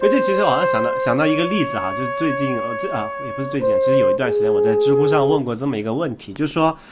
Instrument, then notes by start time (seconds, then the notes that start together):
horn
0.00 C5
1.19 C#5
3.59 C5
4.22 G#4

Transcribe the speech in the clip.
对，这其实我好像想到想到一个例子哈，就是最近呃这啊也不是最近啊，其实有一段时间我在知乎上问过这么一个问题，就是说